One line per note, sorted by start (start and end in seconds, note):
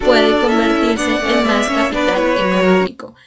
0.00 0.46 D4
0.00 0.44 F#4
0.00 0.96 A4
0.00 0.48 D5
0.46 0.94 C#4
0.46 0.97 E4
0.46 0.96 E5
0.96 1.20 B3
0.96 1.21 D4
0.96 1.68 D5
0.96 1.44 F#5
1.20 1.43 A3
1.20 1.44 C#4
1.43 1.67 G#3
1.43 1.67 B3
1.43 1.92 E5
1.67 1.92 A#3
1.67 1.90 C#4
1.67 1.92 C#5
1.90 2.39 B3
1.90 2.14 D4
1.90 2.62 B4
1.90 2.15 D5
2.15 2.39 E4
2.15 2.87 C#5
2.39 2.87 F#3
2.39 2.87 F#4
2.62 2.87 A#4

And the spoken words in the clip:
puede convertirse en más capital económico.